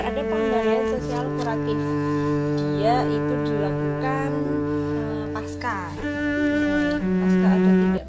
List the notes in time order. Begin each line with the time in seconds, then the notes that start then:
0.00 A3
0.97 D3
6.01 D4
7.00 F#3